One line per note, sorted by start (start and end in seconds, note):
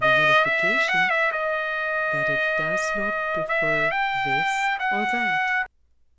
0.01 0.44 D#5
0.44 0.88 E5
0.88 1.09 F#5
1.09 1.31 E5
1.32 3.48 D#5
3.48 3.91 E5
3.91 4.78 G5
4.79 5.66 F#5